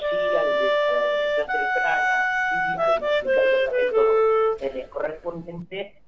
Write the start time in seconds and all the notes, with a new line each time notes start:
0.00 D5
1.47 F#5
2.76 E5
3.00 D5
3.24 C5
3.70 B4
3.91 A4